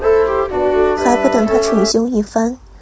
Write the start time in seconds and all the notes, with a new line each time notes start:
0.00 A3 E4 A4 C5
0.26 G4
0.49 B3 D4 F#4 D5
0.73 A3
0.97 G3 B4 E5
1.45 A3 C#4 A4
1.64 G4